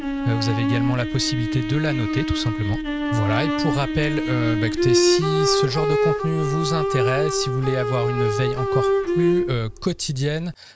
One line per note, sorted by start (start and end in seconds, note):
0.00 0.95 C#4
0.96 2.84 D#4
2.84 3.79 D4
3.81 4.76 D#4
4.76 5.21 F4
5.21 5.68 G4
5.74 6.18 G#4
6.18 7.61 G4
7.62 8.57 G#4
8.57 9.04 G4
9.05 9.53 F4